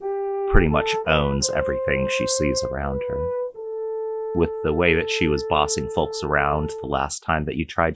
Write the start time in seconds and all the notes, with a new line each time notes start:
0.00 G4
0.69 A4
1.05 B4
1.40 C5
2.82 B4
3.55 A4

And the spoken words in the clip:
pretty much owns everything she sees around her with the way that she was bossing folks around the last time that you tried